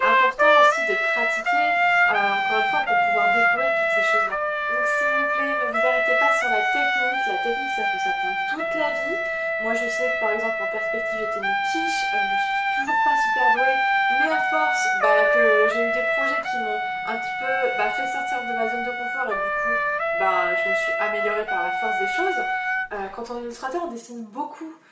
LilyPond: \new Staff \with { instrumentName = "trumpet" } { \time 4/4 \tempo 4 = 84 c''8 d''8 e''4 f''4 g''4 | f''4 e''4 d''2 | e''4 fis''4 g''2 | e''1 |
g''2 a''4 g''4 | fis''4 d''4 e''4 fis''4~ | fis''2. d''4 | e''2 fis''2 | }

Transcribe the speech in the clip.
important aussi de pratiquer encore une fois pour pouvoir découvrir toutes ces choses là donc s'il vous plaît, ne vous arrêtez pas sur la technique. La technique, ça peut s'apprendre toute la vie. Moi, je sais que par exemple, en perspective, j'étais une quiche. Euh, je suis toujours pas super douée. Mais à force, bah, que j'ai eu des projets qui m'ont un petit peu bah, fait sortir de ma zone de confort et du coup, bah, je me suis améliorée par la force des choses. Euh, quand on est illustrateur, on dessine beaucoup.